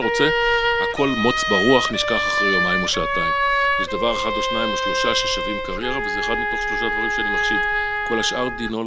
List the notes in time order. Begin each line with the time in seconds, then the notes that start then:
0.01 A#4
0.95 D#5
1.93 D5
2.93 C#5
3.87 C5
5.81 G#4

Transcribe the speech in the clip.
רוצה, הכל מוץ ברוח, נשכח אחרי יומיים או שעתיים. יש דבר אחד או שניים או שלושה ששווים קריירה, וזה אחד מתוך שלושה דברים שאני מחשיב. כל השאר דינו